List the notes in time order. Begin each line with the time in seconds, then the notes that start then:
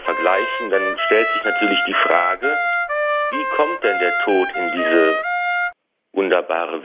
0.05 C5
0.72 D5
0.97 E5
1.43 F5
1.91 E5
2.42 F5
2.88 D5
3.32 C5
3.81 F5
4.28 G5
4.53 F5
4.76 D#5
5.23 F5